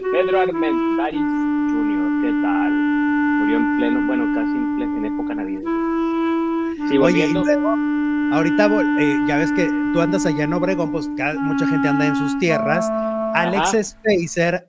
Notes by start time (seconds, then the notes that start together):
0.00 F#4
0.50 E4
1.12 D4
5.62 E4
6.76 D4
11.31 C#4
12.44 A3